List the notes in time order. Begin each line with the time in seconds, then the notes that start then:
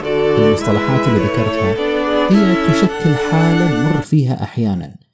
0.00 D3 F#4 A4 D5
0.56 G#3 E4 B4 E5
1.17 A3 C#5
1.47 A4
1.75 B3 D4 D5
2.05 G#4
2.31 C#4 E4 A4 E5
2.88 D4 F#5